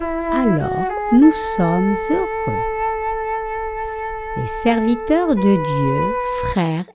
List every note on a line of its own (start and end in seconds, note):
0.00 0.58 E4
0.59 0.89 F#4
0.89 1.19 G#4
1.20 5.35 A4
5.35 6.54 B4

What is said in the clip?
Alors nous sommes heureux. Les serviteurs de Dieu, frères